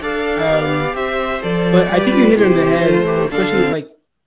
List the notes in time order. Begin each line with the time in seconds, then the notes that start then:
0.00 D4 A4 D5 F5
0.48 B3 G4
0.94 C4 C5 E5
1.42 F3 A4 D5
1.88 G3 G4 B4
2.10 F4
2.33 C3 E4 G4 C5
2.82 F3 A3 F4
3.03 E3 G4
3.30 D3 D4 A4 F5
3.52 C4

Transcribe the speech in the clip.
um, but I think you hit it in the head, especially like